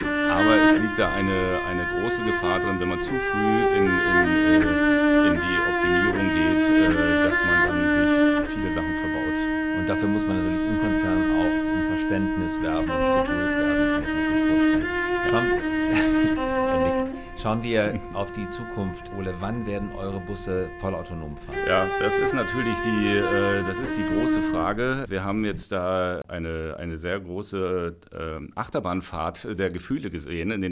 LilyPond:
\new Staff \with { instrumentName = "cello" } { \time 4/4 \tempo 4 = 78 d'8 dis'8 f'2. | g'4 f'8 dis'8 d'4 f'4 | dis'4 d'8 f'8 d'4 dis'4~ | dis'1~ |
dis'8. c'8 d'4 dis'4 f'8.~ | f'16 dis'4 c'4 f'4.~ f'16~ | f'1 | g'4 f'2 dis'4 | }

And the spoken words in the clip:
Aber es liegt da eine, eine große Gefahr drin, wenn man zu früh in, in, äh, in die Optimierung geht, äh, dass man dann sich viele Sachen verbaut. Und dafür muss man natürlich im Konzern auch um Verständnis werben und Geduld werben, kann ich mir gut vorstellen. Ja. Schauen, er nickt. Schauen wir auf die Zukunft. Ole, wann werden eure Busse vollautonom fahren? Ja, das ist natürlich die, äh, das ist die große Frage. Wir haben jetzt da eine, eine sehr große äh, Achterbahnfahrt der Gefühle gesehen in den